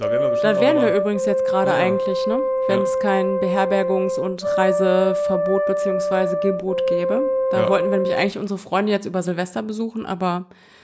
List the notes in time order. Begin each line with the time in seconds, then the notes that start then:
0.00 D5
1.12 C5
4.41 D5
6.67 C5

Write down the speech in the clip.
Da wären wir bestimmt Da wären wir übrigens jetzt gerade Ja. eigentlich, ne? Wenn Ja. es kein Beherbergungs- und Reiseverbot beziehungsweise Gebot gäbe. Da Ja. wollten wir nämlich eigentlich unsere Freunde jetzt über Silvester besuchen, aber